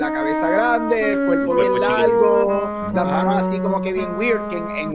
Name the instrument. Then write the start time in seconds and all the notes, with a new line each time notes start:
bassoon
0.00 D#4
0.99 C#4
1.48 B3
1.97 A#3
2.46 G#3
2.92 F#3
3.95 G#3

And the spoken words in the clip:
la cabeza grande, el cuerpo, El cuerpo bien largo, las manos así como que bien weird, que en, en